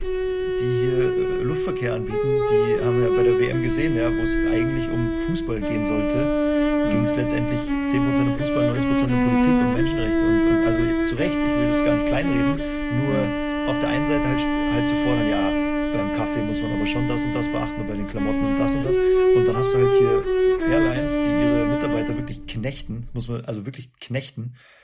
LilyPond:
\new Staff \with { instrumentName = "viola" } { \time 4/4 \tempo 4 = 86 fis'2. gis'4 | fis'4 e'2. | d'2. cis'4 | d'8 cis'8 b4 e'2 |
d'4. cis'8 d'2~ | d'1~ | d'2 cis'4 fis'4 | g'4 fis'8 e'8 d'2 | }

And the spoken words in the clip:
die hier äh, Luftverkehr anbieten, die haben wir ja bei der WM gesehen, ja, wo es eigentlich um Fußball gehen sollte, mhm. ging es letztendlich 10% um Fußball, 90% um Politik und Menschenrechte. Und, und also zu Recht, ich will das gar nicht kleinreden, nur mhm. auf der einen Seite halt, halt zu fordern, ja, beim Kaffee muss man aber schon das und das beachten und bei den Klamotten das und das. Und dann hast du halt hier Airlines, die ihre Mitarbeiter wirklich knechten, muss man also wirklich knechten